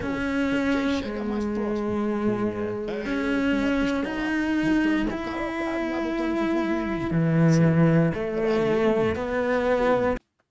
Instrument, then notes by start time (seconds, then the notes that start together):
cello
0.01 C#4
1.04 G#3
3.05 C#4
4.04 D#4
5.10 E4
7.10 E3
8.14 A3
9.15 B3